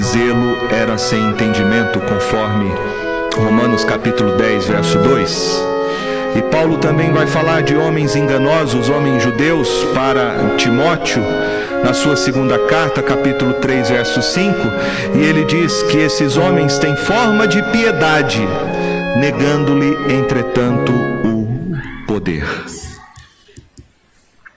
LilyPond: <<
  \new Staff \with { instrumentName = "oboe" } { \time 4/4 \tempo 4 = 90 dis''4. e''8 fis''4 dis''4 | b'4 cis''4 dis''4 e''4 | dis''2 cis''2 | c''4 cis''4. dis''4 f''8~ |
f''8 fis''4 f''4 dis''4 f''8~ | f''8 fis''4 f''4 dis''4.~ | dis''8 f''2. dis''8 | gis''4 dis''2 cis''4 | }
  \new Staff \with { instrumentName = "horn" } { \time 4/4 b'2 cis''4 b'4~ | b'4 a'8 gis'8 fis'4 gis'4 | a'4 gis'8 fis'8 f'4 gis'4~ | gis'4. f'8 ais'4 gis'4 |
ais'8 gis'4 cis''4 c''4 cis''8~ | cis''2.~ cis''8 c''8~ | c''8 cis''4 gis'4 ais'4. | gis'8 cis''8 ais'4 gis'8 fis'8 f'4 | }
  \new Staff \with { instrumentName = "horn" } { \time 4/4 fis'1~ | fis'8 e'4. b2 | cis'4 c'4 gis4 f'4 | dis'4 cis'4 fis'4 gis'8 f'8~ |
f'8 dis'4 f'8 fis'8 gis'4.~ | gis'8 cis'8 dis'8 f'8 cis'8 ais'4 gis'8~ | gis'4. cis'2~ cis'8~ | cis'2 c'4 gis4 | }
  \new Staff \with { instrumentName = "double bass" } { \time 4/4 b,4 b4 ais4 b4 | gis4 a4 b4 e4 | fis4 gis4 cis2 | gis4 ais4. c'4 cis'8~ |
cis'8 c'4 cis'4 gis4 cis'8 | c'8 ais4 gis4 g4 gis8~ | gis8 cis4 cis'8 c'8 ais8 gis8 fis8 | f4 fis4 gis4 cis4 | }
>>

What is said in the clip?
zelo era sem entendimento, conforme Romanos capítulo 10, verso 2. E Paulo também vai falar de homens enganosos, homens judeus, para Timóteo, na sua segunda carta, capítulo 3, verso 5, e ele diz que esses homens têm forma de piedade, negando-lhe, entretanto, o poder.